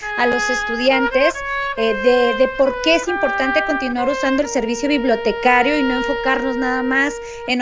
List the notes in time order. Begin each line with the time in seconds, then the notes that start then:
0.01 G#4
0.90 A#4
1.10 C5
1.34 C#5
1.76 C5
2.64 B4
3.06 G4
3.96 C5
4.42 A#4